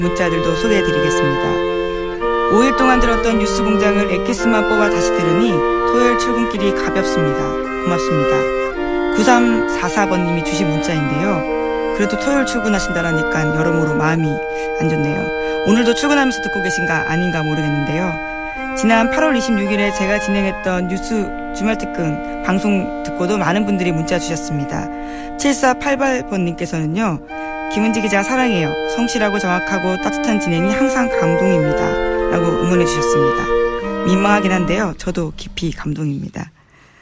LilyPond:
<<
  \new Staff \with { instrumentName = "oboe" } { \time 4/4 \tempo 4 = 55 c''2 d''4 dis''4 | f''8 dis''8 d''4 c''4 dis''4 | f''4 g''2 f''4~ | f''4 g''2.~ |
g''2 gis''4 f''4~ | f''1~ | f''4 g''2.~ | g''4 f''8 dis''8 d''4 dis''4 | }
  \new Staff \with { instrumentName = "violin" } { \time 4/4 a'2 ais'2 | c''4 ais'4 g'4 c''4 | ais'2 c''2 | ais'1~ |
ais'4 c''2 ais'4~ | ais'1~ | ais'1 | c''2 ais'2 | }
  \new Staff \with { instrumentName = "viola" } { \time 4/4 f'2. g'4 | f'2 dis'4 g'4 | f'4 dis'2. | d'4 dis'2.~ |
dis'2. d'4~ | d'1~ | d'4 dis'2.~ | dis'4 f'2 dis'4 | }
  \new Staff \with { instrumentName = "bassoon" } { \time 4/4 f2 ais8 a8 g4 | a4 ais4 c'2 | d'4 dis'8 d'8 c'8 ais8 gis4 | ais4 dis2. |
dis'4 c'4 gis4 ais4~ | ais1~ | ais4 dis'4 dis4 dis'8 d'8 | c'8 ais8 a4 ais4 g4 | }
>>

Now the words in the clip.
문자들도 소개해드리겠습니다. 5일 동안 들었던 뉴스 공장을 엑기스만 뽑아 다시 들으니 토요일 출근길이 가볍습니다. 고맙습니다. 9344번님이 주신 문자인데요. 그래도 토요일 출근하신다라니까 여러모로 마음이 안 좋네요. 오늘도 출근하면서 듣고 계신가 아닌가 모르겠는데요. 지난 8월 26일에 제가 진행했던 뉴스 주말 특근 방송 듣고도 많은 분들이 문자 주셨습니다. 7488번님께서는요. 김은지 기자 사랑해요. 성실하고 정확하고 따뜻한 진행이 항상 감동입니다. 라고 응원해 주셨습니다. 민망하긴 한데요. 저도 깊이 감동입니다.